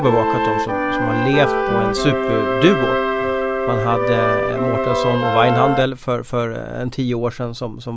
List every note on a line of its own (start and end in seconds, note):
0.00 0.64 A3
0.00 0.66 E4
0.00 0.67 C5
0.00 0.65 A5
0.64 1.29 B3
0.64 1.29 D4
0.64 0.99 D5
0.64 1.96 G5
0.99 1.31 C5
1.29 1.63 A3
1.29 5.16 G4
1.29 1.95 B4
1.66 1.94 G3
1.94 3.87 C4
1.94 3.88 C5
1.94 3.88 E5
3.87 4.51 B3
3.87 4.52 D5
3.87 4.53 D5
4.52 4.86 C4
4.52 5.81 C5
4.52 5.16 E5
4.86 5.18 B3
5.18 5.81 A3
5.18 5.81 A4
5.18 5.81 F5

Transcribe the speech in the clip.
bevakat dem, som, som har levt på en superduo. Man hade eh, Mårtensson och Weinhandel för, för eh, en tio år sedan som, som